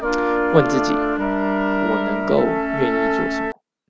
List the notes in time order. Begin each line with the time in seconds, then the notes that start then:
0.00 A#3 D4 F4 D5
0.61 A3
1.17 G3 A#4 E5
2.35 A3 C#4 A4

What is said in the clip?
问自己，我能够愿意做什么，